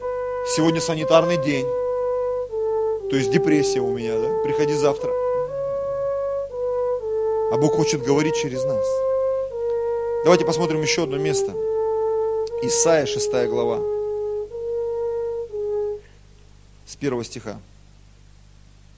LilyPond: \new Staff \with { instrumentName = "horn" } { \time 4/4 \tempo 4 = 120 b'2 c''4 b'4~ | b'4 a'4 g'2 | a'2 b'4 cis''4~ | cis''4 b'4 a'2 |
ais'4 c''2 ais'4~ | ais'2 g'4 a'4~ | a'4 ais'4 gis'2~ | gis'4 ais'2 gis'4 | }